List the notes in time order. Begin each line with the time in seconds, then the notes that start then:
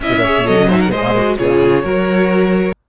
0.00 C#4 E4 D#5 E5
0.20 G#4 C#5
0.45 F#3 A4 D#5
0.67 D#4 C5 E5
0.79 A#4 F#5
0.90 G#3 G#4 C5 D#5
1.15 F#4
1.37 C#3 F4 G#4 C#5
1.83 F#3 F#4 A#4